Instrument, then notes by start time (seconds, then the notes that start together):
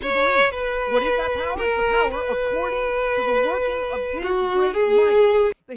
violin
0.02 C#5
0.51 B4
1.57 A#4
2.10 B4
4.23 F#4
4.74 G#4